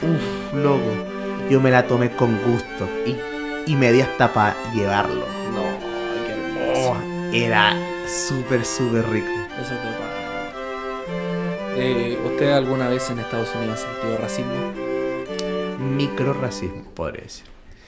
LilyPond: <<
  \new Staff \with { instrumentName = "violin" } { \time 4/4 \tempo 4 = 114 d''2. e''8 d''8 | g''2 fis''4 g''4 | a''2 ais''8 a''8 g''4~ | g''4 a''2. |
ais''4 a''4 g''4 f''4 | e''4 d''2 c''4 | e''4 g''4 e''4 d''4 | c''4 d''4 b'2 | }
  \new Staff \with { instrumentName = "violin" } { \time 4/4 g'4 a'4 g'4. fis'8 | g'4 a'2 b'4 | e''4 d''4. c''8 d''4 | c''1~ |
c''2 d''2 | c''2 b'4 g'4 | c''4 d''4. c''4 b'8 | g'4 a'4 g'2 | }
  \new Staff \with { instrumentName = "viola" } { \time 4/4 b4 a8 d'8 b4 c'4 | d'4 a4 d'4 g'4~ | g'4 fis'4 g'4 f'4 | e'4 f'2. |
g'4 f'4 d'2 | g'4 a'4 g'8 f'8 e'4 | g'2.~ g'8 f'8 | e'4 d'2. | }
  \new Staff \with { instrumentName = "cello" } { \time 4/4 g4 fis4 g4 a4 | b4 cis'4 d'4 e'4 | c'4 d'4 g4 ais4 | c'4 f2 f'4 |
e'4 f'4 b2 | c'4 f4 g4 c4 | c'4 b4 c'4 g4 | c4 fis4 g2 | }
>>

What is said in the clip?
Uf, loco. Yo me la tomé con gusto y, y me di hasta para llevarlo. No, qué hermoso. Oh, era súper, súper rico. Eso es de pana, loco. Eh, ¿Usted alguna vez en Estados Unidos ha sentido racismo? Microracismo, podría decir.